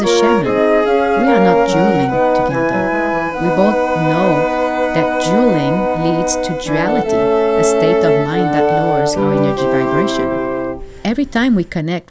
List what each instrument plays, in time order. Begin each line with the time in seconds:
0.00 bassoon A#3, horn F4, violin A#4, flute C#5
0.43 bassoon C4, horn D#4, violin G#4, flute D#5
0.85 bassoon C#4, horn C#4, flute F5
1.25 bassoon A#3, violin A#4
1.66 bassoon F#3, flute F#5
2.08 bassoon B3, horn D#4, violin B4
2.49 bassoon E3, horn E4, flute G#5
2.72 bassoon F#3
2.91 bassoon G#3
3.12 bassoon E3
3.30 bassoon B3, horn D#4, flute F#5
6.63 bassoon E3, horn D4, flute G#5
6.84 violin A4, flute F#5
7.03 bassoon A3, horn C#4, flute E5
8.29 bassoon D3, horn D4, flute F#5
9.13 bassoon G3, violin G4, flute B4
9.55 bassoon C3, horn E4, flute C5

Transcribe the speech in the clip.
a shaman. We are not dueling together. We both know that dueling leads to duality, a state of mind that lowers our energy vibration. Every time we connect,